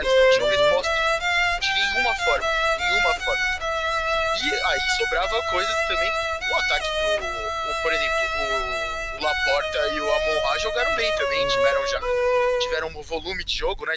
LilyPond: \new Staff \with { instrumentName = "violin" } { \time 4/4 \tempo 4 = 150 c''4 d''4 e''4 f''4 | g''4. f''8 e''4 f''4 | fis''4 e''2 fis''4~ | fis''4 e''2. |
fis''4 dis''4 e''2~ | e''2. fis''4 | dis''2. e''8 dis''8 | cis''2 b'2 | }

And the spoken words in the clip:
Eles não tinham uhum. resposta de nenhuma forma. Nenhuma forma, cara. É. E aí sobrava coisas também. O ataque, o, o por exemplo, o, o Laporta e o Amon Ra jogaram bem também, uhum. tiveram já, tiveram um volume de jogo, né?